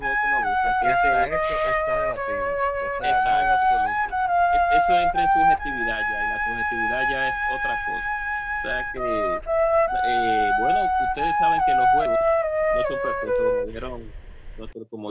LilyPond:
\new Staff \with { instrumentName = "flute" } { \time 4/4 \tempo 4 = 140 gis''4 fis''4 f''4 dis''4~ | dis''4 cis''2 fis''4~ | fis''4 gis''8 fis''8 f''2 | g''4 gis''2.~ |
gis''1~ | gis''4 dis''4 e''4 fis''4~ | fis''2 gis''4 fis''4 | e''4 dis''4 cis''4 b'4 | }